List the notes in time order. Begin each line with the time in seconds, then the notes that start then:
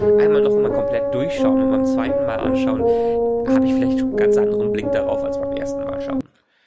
0.00 G#3
0.69 C#4
1.37 C4
2.06 C#4
2.43 C4
2.78 A#3
3.46 C4
4.12 G#3
4.82 C#4